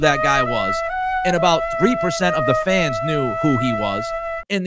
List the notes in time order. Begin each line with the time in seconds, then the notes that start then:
0.01 D#5
0.45 E5
0.89 F#5
1.35 E5
2.20 D#5
2.66 E5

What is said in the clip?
that guy was. And about 3% of the fans knew who he was. And